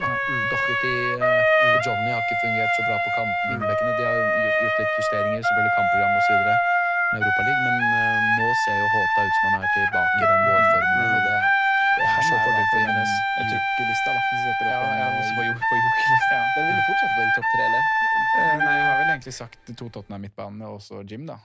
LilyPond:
\new Staff \with { instrumentName = "trumpet" } { \time 4/4 \tempo 4 = 100 cis''2 dis''4 f''4~ | f''2 dis''2~ | dis''4 f''2. | fis''4 gis''4 a''2 |
gis''8 fis''8 e''4 fis''4 g''4 | a''4. g''2~ g''8~ | g''2 a''4 g''4~ | g''4 a''2 g''4 | }